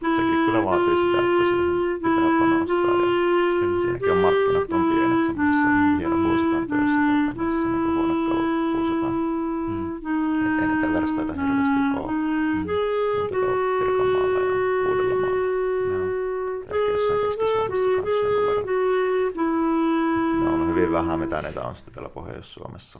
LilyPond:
\new Staff \with { instrumentName = "clarinet" } { \time 4/4 \tempo 4 = 90 e'4 f'2 e'4 | f'2 g'4 e'4 | d'4 e'4 d'4 e'4~ | e'2. dis'4~ |
dis'4 cis'4 dis'4 gis'4 | fis'1~ | fis'4 gis'4 a'8 fis'8 gis'4 | fis'4 e'2. | }